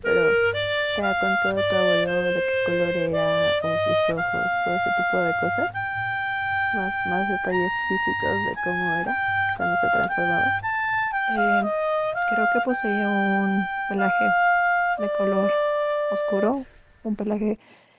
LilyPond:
\new Staff \with { instrumentName = "clarinet" } { \time 4/4 \tempo 4 = 116 ais'4 d''4 f''4 d''4 | c''2 d''4 dis''4 | f''2. g''4~ | g''2~ g''8 ais''4.~ |
ais''8 gis''4 g''4 f''4 g''8~ | g''8 a''4 g''8 f''8 dis''4 f''8~ | f''8 g''2~ g''8 f''4~ | f''4 d''2. | }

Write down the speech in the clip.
pero te ha contado tu abuelo de qué color era, o sus ojos, o ese tipo de cosas. Más, más detalles físicos de cómo era cuando se transformaba. Eh, creo que poseía un pelaje de color oscuro, un pelaje